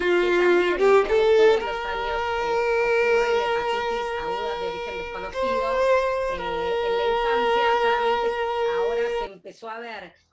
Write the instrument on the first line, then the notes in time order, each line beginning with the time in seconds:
violin
0.00 F4
0.78 G4
1.08 A4
1.60 A#4
5.33 C5
6.38 A#4